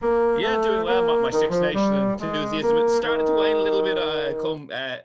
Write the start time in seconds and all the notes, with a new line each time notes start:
0.01 A#3
0.42 A3
0.87 A#3
1.31 D#3
1.49 F3
1.73 G3
2.19 G#3
2.61 A#3
3.03 D#3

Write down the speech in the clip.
Yeah, doing well. My, my Six Nation enthusiasm it started to wane a little bit uh, come uh,